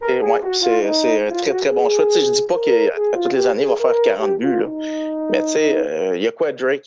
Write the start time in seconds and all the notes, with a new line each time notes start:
0.01 A#4
0.21 G#4
0.43 F#4
0.61 F4
0.82 D#4
1.29 F4
1.47 F#4
1.65 G#4
2.53 A#4
2.94 G#4
3.14 F4
3.34 G4
3.57 G#4
3.77 A#4
4.18 G4
4.42 F4
4.63 D#4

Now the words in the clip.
Et ouais, c'est, un très, très bon choix. Tu sais, je dis pas qu'à toutes les années, il va faire 40 buts, là. Mais tu sais, euh, il y a quoi, Drake?